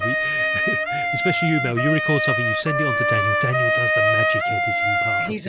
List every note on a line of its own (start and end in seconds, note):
0.00 0.85 D#5
0.85 1.74 F5
1.76 2.64 D#5
2.65 3.52 D5
3.52 4.40 D#5
4.40 5.28 F5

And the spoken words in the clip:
we especially you, Mel. You record something, you send it on to Daniel. Daniel does the magic editing part. He's